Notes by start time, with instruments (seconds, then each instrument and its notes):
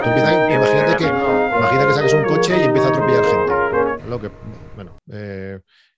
0.00 trombone D#4, tuba D#4, horn A#4, trumpet G5
0.50 tuba G#3, horn C5, trumpet G#5
1.00 trombone C#4, tuba C#4, horn G#4, trumpet F5
1.25 tuba C4, trombone D#4
1.51 tuba A#3, trombone F4, horn C#5
1.73 tuba G#3, horn C5
1.99 tuba G3, trombone A#3, horn A#4, trumpet D#5
2.23 tuba F3, horn G#4, trumpet C#5
2.49 tuba D#3, trombone D#4, horn G4, trumpet D#5
2.75 trumpet C#5
2.97 tuba G#3, horn G#4, trumpet C5
3.23 tuba A#3
3.46 tuba C#4, trombone F4, trumpet A#4
3.72 tuba A#3, trombone C#4, trumpet C5
3.86 trumpet C#5